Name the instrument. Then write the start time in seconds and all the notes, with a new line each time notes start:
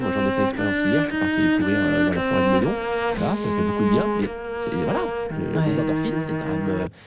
cello
0.00 C4
0.56 D4
1.10 D#4
1.60 D4
2.15 C4
2.63 A#3
3.17 G#3
4.25 A#3
5.30 D#3